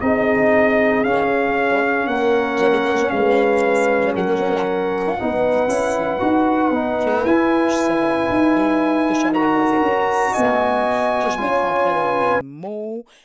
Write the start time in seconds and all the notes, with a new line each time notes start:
0.00 C4 D#4 G#4 D#5
1.03 C#4 F5
2.06 A#3 A#4 F#5
3.09 G#3 B4 F5
4.14 F#3 A#4 F#5
5.18 B3 D#4 B4
5.67 C#4 E4
6.19 D#4 F#4
6.70 B3 D#4
7.25 E4 G#5
8.29 D#4
9.31 F#4 A#4 A#5
9.81 C#4
10.31 B3 D#5 G#5
11.37 C#4 F4 C#5
11.93 B4